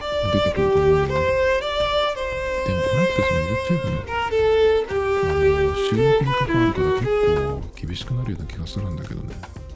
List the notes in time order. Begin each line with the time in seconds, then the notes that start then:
0.00 D5
0.55 G4
1.09 C5
1.61 D5
2.15 C5
4.07 A#4
4.30 A4
4.89 G4
5.96 A4
6.26 B4
6.47 E4
6.75 F#4
7.04 G#4